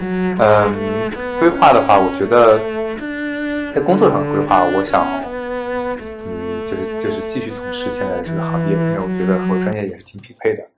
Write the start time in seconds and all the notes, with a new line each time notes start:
0.00 F#3
0.36 G#3
0.73 A3
1.14 B3
1.48 C#4
2.23 A3
2.99 D4
3.76 D3
4.48 D4
4.89 C#4
5.23 B3
5.99 A3
7.48 B3
8.26 E3
8.98 F#3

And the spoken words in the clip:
嗯，规划的话，我觉得在工作上的规划，我想，嗯，就是就是继续从事现在的这个行业，因为我觉得和我专业也是挺匹配的。